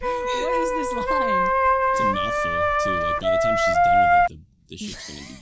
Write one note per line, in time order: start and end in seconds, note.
0.00 1.06 B4
1.06 2.13 C5
2.13 3.20 D5
3.22 3.74 E5
3.74 4.27 F5